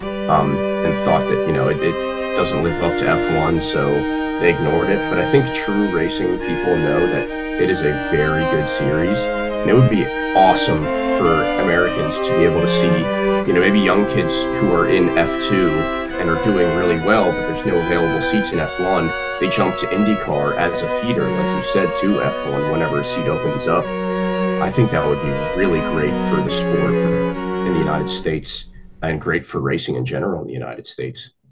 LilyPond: <<
  \new Staff \with { instrumentName = "violin" } { \time 4/4 \tempo 4 = 68 d''2 dis''4 f''4 | g''2.~ g''16 gis''8.~ | gis''16 g''2 f''8 dis''8 g''8.~ | g''16 f''4 dis''4 d''4 c''8.~ |
c''4~ c''16 e''4 fis''4.~ fis''16 | g''4 fis''4 e''4 dis''4 | cis''4 dis''2 cis''4 | dis''2 cis''8 b'8 ais'4 | }
  \new Staff \with { instrumentName = "violin" } { \time 4/4 b'2 c''4 ais'4~ | ais'1~ | ais'4~ ais'16 c''2 ais'8.~ | ais'16 c''8 d''4 c''4 b'8 g'8.~ |
g'2~ g'16 c''4 b'8.~ | b'4 cis''2 b'4 | ais'8 cis''4 b'16 ais'16 b'4 ais'4 | b'4. ais'8 gis'4 fis'4 | }
  \new Staff \with { instrumentName = "viola" } { \time 4/4 g'2. f'4 | dis'2.~ dis'16 f'8.~ | f'16 dis'2.~ dis'8 d'16~ | d'16 c'8 d'8 dis'8 g'8 gis'8 g'8 e'8.~ |
e'2.~ e'16 dis'8. | e'4 fis'2.~ | fis'1~ | fis'4 b4 cis'2 | }
  \new Staff \with { instrumentName = "cello" } { \time 4/4 g2 c'4 d'4 | dis'4 dis4~ dis16 dis'4 d'8.~ | d'16 dis'8 d'8 c'8 ais8 gis4 dis'8.~ | dis'16 a8 b8 c'4 f8 g8 c8.~ |
c4~ c16 c'4 b8 a8 b8.~ | b4 ais2 b4 | fis8 ais8 b4 b,4 fis4 | b8 ais8 gis8 fis8 f4 fis4 | }
>>